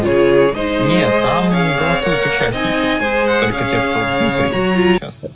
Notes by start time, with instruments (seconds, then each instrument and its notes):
0.00 cello C#3, viola F4, violin G#4 C#5
0.53 cello G#3, viola D#4, violin C5 D#5
1.04 viola G#4
1.49 cello C#4, violin C#5 F5
1.78 cello C4
2.02 cello A#3, viola A#4, violin F#5
2.51 cello C4, viola D#4, violin D#5 G#5
2.99 cello G#3, viola G#4, violin C5
3.26 violin F#5
3.51 cello C#4, violin C#5 F5
4.00 cello C#3
4.51 cello F#3, viola F#4, violin A#5
4.74 viola F4